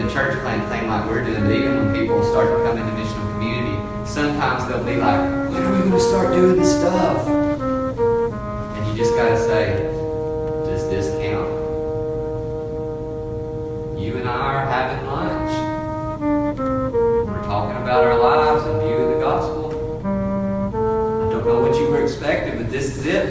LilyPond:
\new Staff \with { instrumentName = "bassoon" } { \time 4/4 \tempo 4 = 87 gis2 cis'4 ais4 | gis2. cis'4 | c'8 ais8 c'8 d'8 dis'8 d'8 c'8 ais8 | gis4 ais4 dis2~ |
dis1~ | dis2 dis'4. d'8 | c'8 ais8 gis4 ais4 dis4~ | dis4 g4 a4 ais4 | }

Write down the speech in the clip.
the church plant thing like we're doing, but even when people start to come into missional community, sometimes they'll be like, when are we going to start doing the stuff? And you just got to say, does this count? You and I are having lunch. Talking about our lives in view of the gospel. I don't know what you were expecting, but this is it,